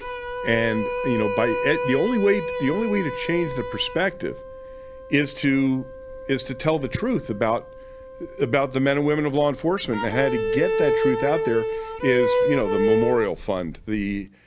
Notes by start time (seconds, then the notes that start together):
0.00 B4
4.08 C5
9.92 A#4
10.10 A4
11.99 B4
12.62 A4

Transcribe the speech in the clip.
and you know, by the only way the only way to change the perspective is to is to tell the truth about about the men and women of law enforcement. And how to get that truth out there is you know the memorial fund the